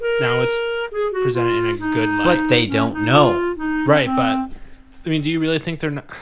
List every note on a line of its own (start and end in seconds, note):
0.00 0.90 A#4
0.91 1.12 G#4
1.12 1.32 F#4
1.32 1.77 F4
1.77 2.66 D#4
2.66 2.88 C#4
2.91 3.12 D#4
3.12 3.56 F4
3.56 3.89 D#4
3.90 4.02 C#4
4.03 4.48 C4